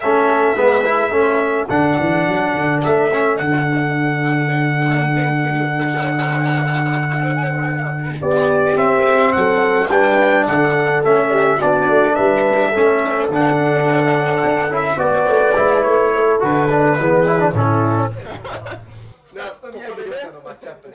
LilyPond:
<<
  \new Staff \with { instrumentName = "trumpet" } { \time 4/4 \tempo 4 = 106 e''2. fis''4~ | fis''4 e''4 fis''2~ | fis''1~ | fis''2~ fis''8 d''4 e''8~ |
e''8 fis''4 g''4 fis''4 e''8~ | e''8 d''4 e''2 fis''8~ | fis''2 e''8 d''4. | cis''4 b'2 a'4 | }
  \new Staff \with { instrumentName = "horn" } { \time 4/4 a'4 b'4 a'2~ | a'1~ | a'1~ | a'2~ a'8 g'4.~ |
g'8 a'4 b'4 a'4. | g'8 fis'4 b'4 a'4.~ | a'2~ a'8 b'4.~ | b'8 a'4. gis'4 e'4 | }
  \new Staff \with { instrumentName = "trombone" } { \time 4/4 cis'4 b8 e'8 cis'4 d'4~ | d'4. cis'8 d'2~ | d'1~ | d'2.~ d'8 c'8~ |
c'4. d'2 cis'8~ | cis'8 d'2 cis'4 d'8~ | d'2 e'8 fis'4 e'8~ | e'4 fis'8 d'8 b8 e'16 d'16 cis'4 | }
  \new Staff \with { instrumentName = "tuba" } { \time 4/4 a4 gis4 a4 d8 e8 | fis8 d8 a4 d2~ | d1~ | d2~ d8 b4 c'8~ |
c'8 fis4 g4 d4 a8~ | a8 b8 a8 g4 a4 d8~ | d4. d'8 cis'8 b8 a8 gis8 | a4 d4 e4 a,4 | }
>>